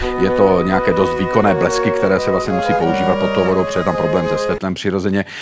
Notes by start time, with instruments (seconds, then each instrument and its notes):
0.00 bassoon B2, cello B3, horn F#4, flute D#5
0.69 bassoon B3, cello F#4, horn B4
1.40 bassoon A#3, horn C#5, flute C#5
2.08 bassoon G#3, horn B4, flute D#5
2.46 cello G#4, horn C#5, flute F5
2.64 horn B4
2.79 bassoon G3, cello A#4, horn C#5, flute F#5
3.17 flute D#5
3.52 bassoon G#3, cello G#4
3.87 horn C5